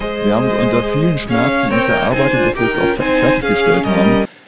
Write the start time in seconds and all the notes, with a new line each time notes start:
0.00 G#3 G#4 C5 D#5
1.27 C#4 C#5 F5
1.69 C4 A#4 G5
1.90 A#3
2.11 C4 D#4 C5 G#5
2.31 D4 F4
2.54 D#4 G4 A#4 G5
2.76 C#4 F4
2.96 C4 D#4 C5 G#5
3.40 C#4 G#4 F5
3.83 G3 A#4 D#5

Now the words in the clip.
Wir haben es unter vielen Schmerzen uns erarbeitet, dass wir jetzt auch fertiggestellt haben.